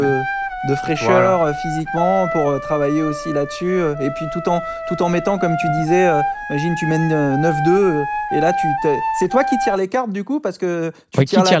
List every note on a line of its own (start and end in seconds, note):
0.01 0.49 G5
0.49 0.95 F#5
0.95 1.44 E5
1.44 1.80 F#5
1.85 1.96 G5
1.96 2.44 E5
2.44 3.90 D5
3.91 5.36 E5
5.36 5.84 F5
5.85 6.33 G5
6.33 7.30 G#5
7.30 7.79 G5
7.80 8.29 G#5
8.29 8.77 G5
8.77 9.25 A5
9.29 9.76 G5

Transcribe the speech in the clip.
de, de fraîcheur euh, physiquement pour euh, travailler aussi là-dessus. euh, Et puis tout en, tout en mettant, comme tu disais, euh, imagine tu mènes euh, 9-2 euh, et là tu c'est toi qui tires les cartes du coup parce que tu Ouais, qui tires tire